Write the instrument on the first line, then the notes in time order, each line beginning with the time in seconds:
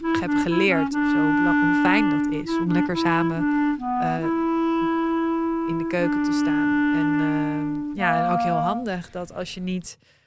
clarinet
0.00 E4
0.23 D4
0.47 E4
0.66 C#4
0.90 D4
2.44 E4
2.66 D4
2.91 E4
3.34 D4
3.77 B3
4.19 E4
5.98 D4
7.96 A#3